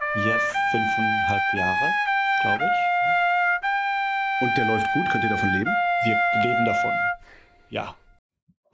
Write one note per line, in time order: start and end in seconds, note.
0.00 0.51 D5
0.53 1.55 G5
1.56 2.06 G#5
2.06 2.58 G5
2.59 3.61 F5
3.62 5.64 G5
5.64 7.18 F5